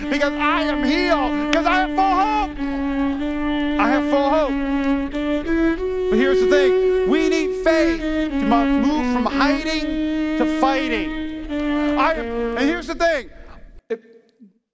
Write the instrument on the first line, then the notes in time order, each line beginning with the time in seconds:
viola
0.00 D4
2.56 C#4
3.19 D4
4.45 C#4
5.12 D4
5.45 E4
5.77 F#4
7.67 E4
7.98 D#4
8.29 C#4
8.95 B3
9.30 C#4
9.59 D#4
11.48 D4
12.15 A#3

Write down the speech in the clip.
Because I am healed. Because I have full hope. I have full hope. But here's the thing we need faith to move from hiding to fighting. I am, and here's the thing if